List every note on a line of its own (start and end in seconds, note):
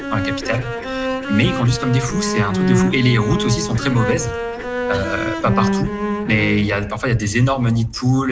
0.00 0.42 C#4
0.44 0.61 C4
0.61 0.82 A#3
0.83 1.23 C4
1.23 1.44 C#4
1.44 1.65 C4
1.66 2.08 A#3
2.10 2.49 G#3
2.49 2.91 F#3
2.91 3.75 G#3
3.78 3.96 C#4
3.96 4.16 B3
4.16 4.58 A#3
4.62 5.01 B3
5.01 5.43 E4
5.44 5.85 G3
5.85 6.26 G#3
6.26 6.68 D#3